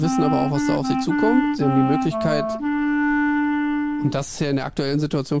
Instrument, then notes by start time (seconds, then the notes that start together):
clarinet
0.00 C4
0.51 D4
0.79 C4
1.06 D4
1.57 C4
2.09 A3
2.59 D4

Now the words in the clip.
wissen aber auch, was da auf sie zukommt. Sie haben die Möglichkeit, und das ist ja in der aktuellen Situation